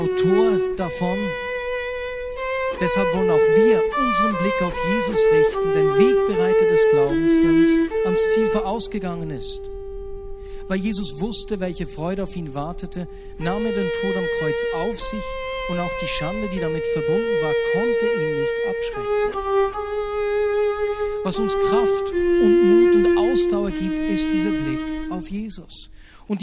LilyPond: \new Staff \with { instrumentName = "viola" } { \time 4/4 \tempo 4 = 76 fis'4 b'2 c''8 b'8 | a'4 d''8 c''8 b'8 a'8 g'4 | a'4 e'4 a'4 g'4~ | g'1~ |
g'4 ais'2 c''4~ | c''4 ais'2. | gis'8 g'8 gis'2 g'4 | f'2 dis'2 | }